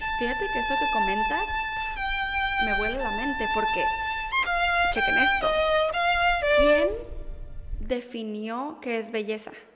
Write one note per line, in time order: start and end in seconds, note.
0.00 1.96 A5
1.96 2.94 G5
2.99 4.31 A5
4.31 4.43 C6
4.45 4.94 F5
4.95 5.41 G5
5.41 5.90 D#5
5.93 6.42 F5
6.42 6.91 D5